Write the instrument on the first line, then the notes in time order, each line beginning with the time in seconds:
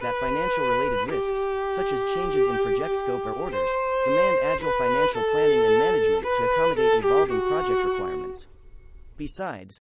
violin
0.00 B4
1.09 G4
3.51 C5
4.61 B4
5.14 A4
6.23 B4
6.76 A4
7.02 G4
7.29 F#4